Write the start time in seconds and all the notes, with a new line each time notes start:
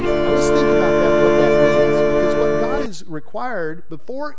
0.00 D3 A3 F4 D5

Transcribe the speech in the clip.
Now let's think about that and what that means, because what God has required before